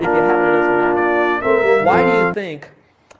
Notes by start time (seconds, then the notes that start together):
0.00 A#3 D4 F4 A#4
0.95 D5
1.41 A3 C4 A#4 E5
1.62 G3 A#3
1.85 F3 C4 A4 F5